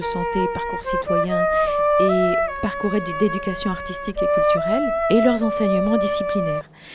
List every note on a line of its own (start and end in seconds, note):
0.00 0.83 A#4
0.84 1.04 C5
1.06 1.26 D5
1.28 1.67 D#5
1.67 2.08 D5
2.08 2.47 E5
2.47 4.13 C#5
4.15 4.56 D5
4.56 5.39 E5
5.39 6.61 D5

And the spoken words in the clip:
santé, parcours citoyen et parcours d'éducation artistique et culturelle, et leurs enseignements disciplinaires.